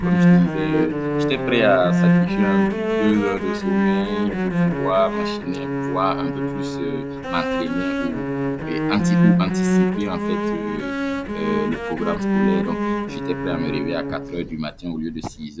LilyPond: \new Staff \with { instrumentName = "cello" } { \time 4/4 \tempo 4 = 133 f4 dis4 d4 c4 | f4 g4 a4 ais8 gis8 | g4 gis8 fis8 f8 cis8 gis4 | cis1 |
c'4 cis'4 cis4 dis4 | f4 fis4 gis2 | cis'4 gis4 ais8 gis8 g4 | gis4 cis2. | }